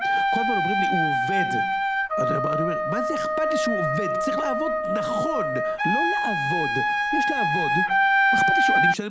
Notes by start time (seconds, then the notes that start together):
0.00 G5
2.09 D#5
5.78 G#5
7.89 G5